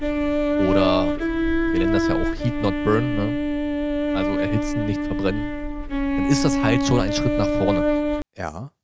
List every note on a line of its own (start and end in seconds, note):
0.00 1.18 D4
1.19 2.36 E4
2.37 5.88 D4
5.88 7.06 C#4
7.06 8.22 D4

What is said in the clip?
oder wir nennen das ja auch Heat Not Burn, ne? Also erhitzen, nicht verbrennen, dann ist das halt schon ein Schritt nach vorne. Ja.